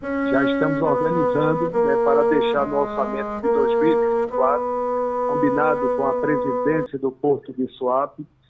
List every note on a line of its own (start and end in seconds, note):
0.02 0.84 C#4
0.84 1.69 B3
1.73 2.56 A#3
2.56 3.41 G#3
3.41 4.27 A#3
4.29 6.86 B3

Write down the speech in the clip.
já estamos organizando né, para deixar no orçamento de 2024, combinado com a presidência do Porto de Suape,